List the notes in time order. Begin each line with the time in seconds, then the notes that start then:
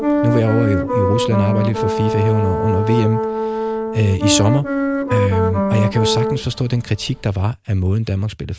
0.00 D4
0.43 C#4
0.86 B3
1.29 G3
1.72 A3
4.18 D4
4.63 C#4
5.06 B3
5.30 A3
5.52 G3
5.92 A3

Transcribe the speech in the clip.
nu var jeg over i, i Rusland og arbejde lidt for FIFA her under, under VM øh, i sommer, Øhm, og jeg kan jo sagtens forstå den kritik, der var af måden, Danmark spillede